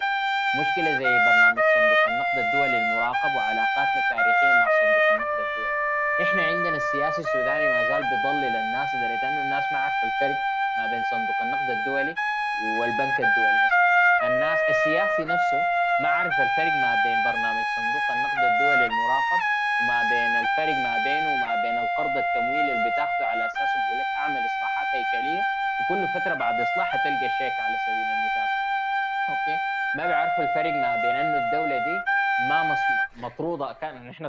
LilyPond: \new Staff \with { instrumentName = "trumpet" } { \time 4/4 \tempo 4 = 58 g''4 f''8 dis''8 f''4 g''4 | f''8 dis''8 d''2 dis''8. g''16~ | g''2.~ g''8. gis''16~ | gis''8. g''8 f''8 dis''4 f''4 g''16~ |
g''8. gis''4 f''8 ais''8 gis''4 g''16~ | g''8. f''2 g''4~ g''16~ | g''4. f''8 g''2~ | g''4 f''2 g''4 | }